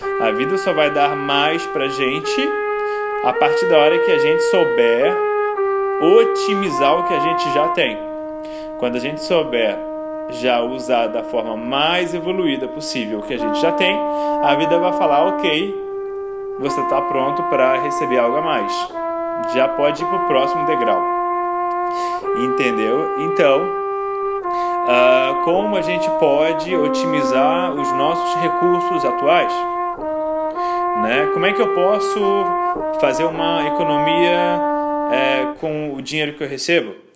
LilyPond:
\new Staff \with { instrumentName = "trombone" } { \time 4/4 \tempo 4 = 54 g'2 gis'4 ais'4~ | ais'8 gis'8 g'4 f'4 dis'4~ | dis'1 | d'2 g'4 f'4~ |
f'4 e'4 f'2 | g'2 f'4 dis'4 | c'4 f'2 dis'8 f'8 | g'4 f'8 dis'8 d'2 | }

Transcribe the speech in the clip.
A vida só vai dar mais pra gente a partir da hora que a gente souber otimizar o que a gente já tem. Quando a gente souber já usar da forma mais evoluída possível que a gente já tem, a vida vai falar: ok, você está pronto para receber algo a mais. Já pode ir para o próximo degrau. Entendeu? Então, uh, como a gente pode otimizar os nossos recursos atuais? Né? Como é que eu posso fazer uma economia é, com o dinheiro que eu recebo?